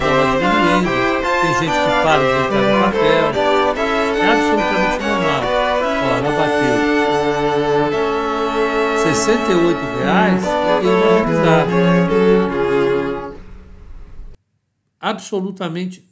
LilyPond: <<
  \new Staff \with { instrumentName = "violin" } { \time 4/4 \tempo 4 = 144 e''4 f''4 g''4 a''4 | g''8 f''8 e''4 d''4 c''4 | d''4 e''4 fis''4 g''4 | fis''8 e''8 d''4 e''4 fis''4~ |
fis''2. e''4~ | e''1~ | e''4 d''4 cis''4 b'4 | cis''4 a'4 gis'2 | }
  \new Staff \with { instrumentName = "violin" } { \time 4/4 c''4. b'8 c''2 | d''4 c''4 b'4 a'4 | g'4 a'2 b'4 | cis''4 b'4. a'4.~ |
a'1~ | a'1~ | a'4. gis'8 a'4 gis'4~ | gis'4. fis'8 f'2 | }
  \new Staff \with { instrumentName = "trombone" } { \time 4/4 g'4 f'4 g'4 f'4 | d'4 g'4. f'8 e'4 | d'4 e'4 d'2 | cis'4 fis'4 e'4 d'4~ |
d'2. cis'4~ | cis'1~ | cis'4 d'4 e'2 | cis'1 | }
  \new Staff \with { instrumentName = "cello" } { \time 4/4 c'4 d'4 e'4 f'4 | b4 c'4 g4 a4 | b4 cis'4 d'4 b4 | ais4 b4 cis'4 d'4~ |
d'4 d2 a4~ | a1 | fis4 b4 a4 e4 | f4 fis4 cis2 | }
>>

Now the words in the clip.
dá uma diminuída, tem gente que para de entrar no papel. É absolutamente normal. Ó, ela bateu 68 reais e deu uma realizada. Absolutamente